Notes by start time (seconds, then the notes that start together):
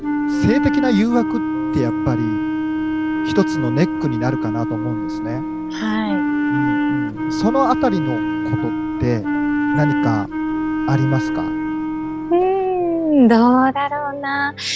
0.00 D4
1.06 D#4
6.05 D4
7.13 D#4
9.21 D4
10.27 D#4